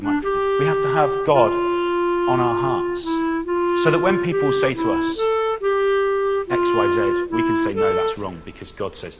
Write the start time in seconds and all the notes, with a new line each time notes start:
0.00 D4
0.22 G4
1.32 F4
3.02 E4
3.44 F4
4.29 G4
4.74 E4
5.15 A4
5.60 G4
6.47 F4
7.28 E4
7.73 A4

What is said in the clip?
microphone. We have to have God on our hearts so that when people say to us, XYZ, we can say, no, that's wrong because God says